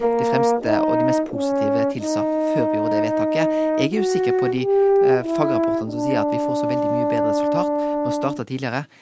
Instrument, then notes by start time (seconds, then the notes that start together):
horn
0.00 A#3
0.62 D#4
1.31 C#4
1.95 D#4
3.90 F#4
4.56 G4
5.20 E4
5.86 D4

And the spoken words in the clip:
de fremste og de mest positive tilsa før vi gjorde det vedtaket. Jeg er usikker på de eh, fagrapportene som sier at vi får så veldig mye bedre resultat med å starte tidligere,